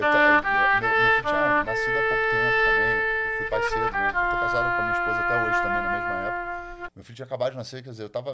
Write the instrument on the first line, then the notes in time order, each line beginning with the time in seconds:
oboe
0.01 D4
0.43 G4
0.81 A4
1.23 D4
1.66 A4
3.51 A#4
3.70 A4
3.92 G4
4.12 F4